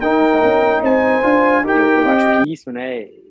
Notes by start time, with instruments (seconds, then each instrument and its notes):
0.00 tuba D#4, trombone D#4, horn A#4, trumpet G5
0.43 tuba C#4
0.81 tuba C4, horn C5, trumpet G#5
1.22 tuba D4, trombone F4
1.63 tuba D#4, trombone G4, horn A#4, trumpet G5
2.04 tuba C4, horn D#5